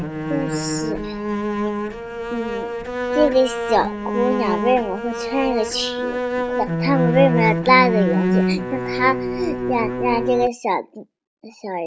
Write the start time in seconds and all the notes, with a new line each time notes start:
0.00 D#3
0.96 G#3
1.90 A#3
2.85 B3
3.32 A#3
3.82 G#3
4.78 A#3
5.72 B3
6.67 E3
7.66 F#3
8.57 B2